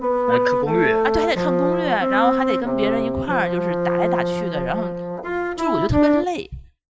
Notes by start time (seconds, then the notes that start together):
0.00 B3
0.65 A3
1.35 F3
1.99 C4
2.63 C3
3.27 F3
5.23 F4
5.57 E4
5.91 D4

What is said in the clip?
我看攻略啊，对，还得看攻略，然后还得跟别人一块儿，就是打来打去的，然后就是我觉得特别累，